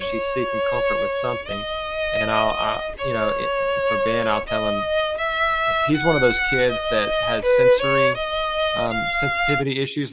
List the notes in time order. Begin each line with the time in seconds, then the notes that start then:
0.00 C#5
1.45 D#5
2.98 C#5
4.46 D#5
5.17 E5
5.93 F#5
6.67 D#5
7.42 B4
7.78 C#5
8.14 D#5
8.90 F5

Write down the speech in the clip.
she's seeking comfort with something, and I'll, I, you know, it, for Ben, I'll tell him he's one of those kids that has sensory um, sensitivity issues.